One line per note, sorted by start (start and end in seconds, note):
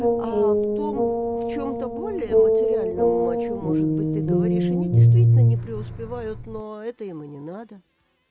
0.00 0.30 A#3
0.30 0.95 G#3
0.95 2.27 A#3
2.29 2.95 A3
2.97 3.61 A#3
3.61 4.26 D#3
4.26 4.91 F3
4.91 5.57 A#2